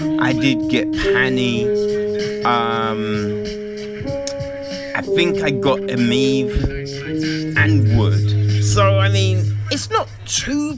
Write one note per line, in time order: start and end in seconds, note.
0.00 1.01 D#4
1.02 1.51 G3
1.51 4.03 G#3
4.03 5.04 C#4
5.06 6.06 G3
6.06 6.55 G#3
6.55 7.04 C#3
7.04 7.55 D#3
7.56 9.57 G#2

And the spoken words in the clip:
I did get Pani. Um, I think I got Emeev and Wood. So I mean, it's not too